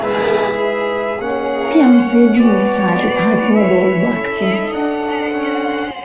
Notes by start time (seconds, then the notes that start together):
0.00 G#3 E4 B4 E5
1.18 A#3 C#4 C#5 F#5
2.36 B3 F#4 B4 D5
3.54 C#4 E4 E5
4.12 A4
4.71 D4 F#5
5.31 C#4